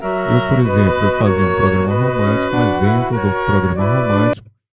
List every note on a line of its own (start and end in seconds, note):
0.00 0.62 F#3
0.00 4.33 F#4
0.00 0.63 A#4
0.00 0.62 E5
0.62 1.25 B3
0.62 1.24 B4
0.62 1.27 D#5
1.24 1.89 A#3
1.24 1.87 C#5
1.87 2.20 B3
1.87 3.11 B4
1.87 2.50 D#5
2.20 2.50 C#4
2.50 2.82 D4
2.50 3.13 F#5
2.82 3.13 E4
3.11 3.75 F#4
3.11 3.74 A#4
3.11 3.75 C#5
3.75 4.09 E4
3.75 4.33 B4
3.75 4.33 D5
4.11 4.33 D4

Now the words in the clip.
Eu, por exemplo, eu fazia um programa romântico, mas dentro do programa romântico